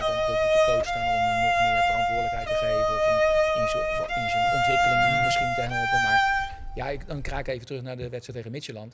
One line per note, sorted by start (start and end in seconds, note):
0.00 0.81 D#5
0.85 2.46 F5
2.46 4.08 D#5
4.08 5.69 F5
5.69 6.50 G5